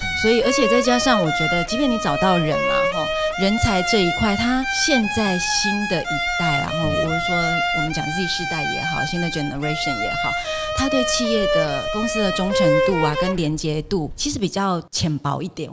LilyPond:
\new Staff \with { instrumentName = "violin" } { \time 4/4 \tempo 4 = 144 fis''4 cis''4 dis''4 f''4 | dis''2 cis''4 dis''4 | f''2. g''4 | gis''2~ gis''8 f''4. |
dis''4 f''2 g''4~ | g''2. f''4~ | f''4 dis''2 d''4 | dis''2 c''4 ais'8 c''16 cis''16 | }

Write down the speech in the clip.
所以，而且再加上，我觉得，即便你找到人了，哈，人才这一块，他现在新的一代，然后我是说，我们讲 Z 世代也好，新的 generation 也好，他对企业的公司的忠诚度啊，跟连接度，其实比较浅薄一点。